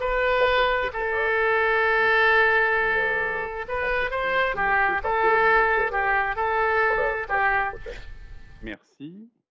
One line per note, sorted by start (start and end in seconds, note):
0.00 0.91 B4
0.93 3.65 A4
3.68 4.10 B4
4.10 4.56 C5
4.56 5.01 G4
5.03 5.92 A4
5.92 6.36 G4
6.36 7.26 A4
7.28 7.74 G4